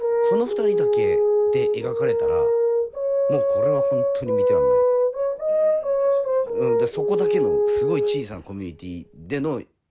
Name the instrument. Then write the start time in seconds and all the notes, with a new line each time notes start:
horn
0.00 A#4
0.46 G#4
1.80 A#4
2.93 C#5
4.25 B4
5.13 C#5
5.38 D#5
5.82 C#5
6.24 C5
6.47 A#4
6.93 G#4